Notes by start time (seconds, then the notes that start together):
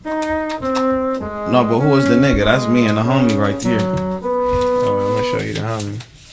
0.04 D#4
0.60 C4
1.19 G#3
1.78 C#4
2.41 G#3
3.02 C#3
3.63 F#3
4.21 B3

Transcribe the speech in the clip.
No, but who was the nigga? That's me and the homie right there. All right, I'm gonna show you the homie.